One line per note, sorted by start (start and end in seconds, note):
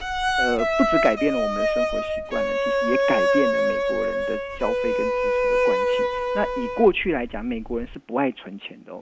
0.00 0.58 F#5
0.58 1.16 E5
1.16 2.31 D#5
2.31 4.59 C#5
4.59 6.90 B4